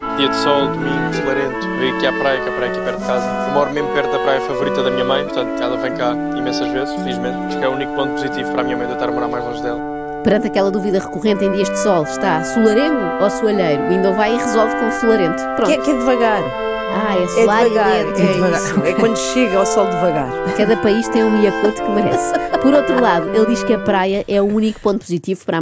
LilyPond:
<<
  \new Staff \with { instrumentName = "flute" } { \time 4/4 \tempo 4 = 80 a'4. b'8 cis''4 dis''4 | e''4 fis''4 d''4 e''4 | fis''1~ | fis''2. d''4 |
e''2 f''2 | e''2. d''4~ | d''4 e''4 f''4 g''4~ | g''4 f''4 e''4 d''4 | }
  \new Staff \with { instrumentName = "oboe" } { \time 4/4 e'4 fis'8 gis'8 a'2 | b'4 cis''4 b'4 a'4~ | a'1~ | a'2. b'4 |
g'2 a'4 g'4~ | g'4 c''2. | b'4 c''2 b'4 | c''4. b'8 c''4 b'4 | }
  \new Staff \with { instrumentName = "clarinet" } { \time 4/4 cis'4 d'4 e'4 fis'4 | b4 fis'2 e'4 | d'1~ | d'1 |
c'2. d'4 | c'4 g'4 a'2 | g'2 a'4 g'8 f'8 | e'4 f'4 g'4.~ g'16 f'16 | }
  \new Staff \with { instrumentName = "bassoon" } { \time 4/4 a,4 a2 gis8 fis8 | gis4 ais4 b4 cis'4 | d'2 d2~ | d2. g4 |
c4 b4 a4 b4 | c'4. b8 a8 g8 f4 | g4 c'4 a4 e4 | a4 d4 e8 f8 g4 | }
>>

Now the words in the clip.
Dia de sol, domingo, solarento, veio aqui à praia, que a praia é aqui perto de casa. Eu moro mesmo perto da praia favorita da minha mãe, portanto ela vem cá imensas vezes, felizmente. Acho que é o único ponto positivo para a minha mãe de eu estar a morar mais longe dela. Perante aquela dúvida recorrente em dias de sol, está solarengo ou soalheiro? O Window vai e resolve com solarento. Pronto. Que é, que é devagar. Ah, é É solar devagar. e lento. É devagar. isso. É quando chega ao sol devagar. Cada país tem um Miyakoto que merece. Por outro lado, ele diz que a praia é o único ponto positivo para a